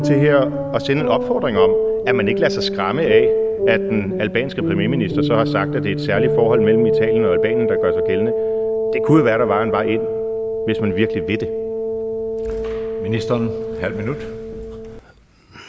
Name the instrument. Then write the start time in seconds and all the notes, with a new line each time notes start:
tuba
0.00 D4
0.49 C#4
0.98 B3
1.53 A3
2.03 G3
3.07 A3
3.57 G3
4.08 F#3
4.58 E3
5.10 D3
6.13 A3